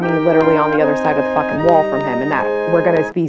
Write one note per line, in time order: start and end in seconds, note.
0.00 0.39 D#4
0.00 0.40 G4
0.00 0.77 A#4
0.00 0.79 G5
0.40 0.78 D4
0.40 0.79 F4
0.77 1.56 C4
0.77 3.12 D#4
0.77 1.55 C5
0.77 1.58 G#5
1.58 2.38 G3
1.58 2.36 D#5
1.58 2.34 A#5
2.34 3.12 G#3
2.34 3.12 C5
2.34 3.12 G#5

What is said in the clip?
me literally on the other side of the fucking wall from him, and that we're going to be